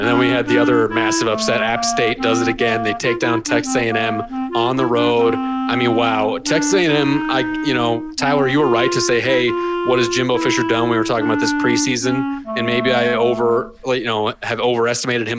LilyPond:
\new Staff \with { instrumentName = "clarinet" } { \time 4/4 \tempo 4 = 140 cis'4 d'4 e'4 a4 | ais4 c'4 ais4 f'8 e'8 | d'8 c'8 ais4 c'8 f'8 e'8 d'8 | c'2. d'4 |
dis'2. c'4 | f'4. e'8 f'2 | e'2 d'2 | cis'4 a2. | }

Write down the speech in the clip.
And then we had the other massive upset. App State does it again. They take down Texas A&M on the road. I mean, wow. Texas A&M. I, you know, Tyler, you were right to say, hey, what has Jimbo Fisher done? We were talking about this preseason, and maybe I over, you know, have overestimated him